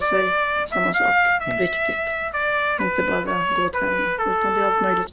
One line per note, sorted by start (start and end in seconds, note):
0.00 0.70 D5
0.70 0.93 E5
0.93 1.40 F5
1.40 2.33 E5
2.33 2.79 D5
2.79 3.25 B4
3.26 3.72 C#5
3.73 4.18 B4
4.18 5.07 A4